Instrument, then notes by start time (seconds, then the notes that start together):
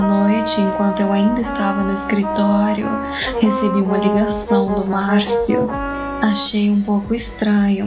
trombone
0.00 D#4
1.44 C#4
2.22 D#4
2.80 C#4
3.25 C4
3.32 A#3
3.43 C4
3.86 G#3
4.46 A#3
4.66 G#3
4.86 F#3
5.05 G#3
5.27 A#3
5.47 B3
5.69 C#4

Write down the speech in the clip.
noite, enquanto eu ainda estava no escritório, recebi uma ligação do Márcio. Achei um pouco estranho,